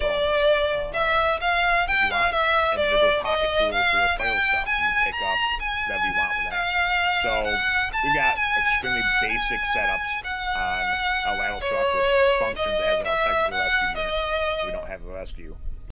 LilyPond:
\new Staff \with { instrumentName = "violin" } { \time 4/4 \tempo 4 = 129 d''2 e''4 f''4 | g''8 f''8 e''4 d''4 dis''4 | f''4 g''4 gis''4 ais''4 | gis''2 f''2 |
fis''4 a''4 gis''4 fis''4 | gis''2 fis''2~ | fis''4 cis''2 dis''4 | e''4 fis''4 dis''2 | }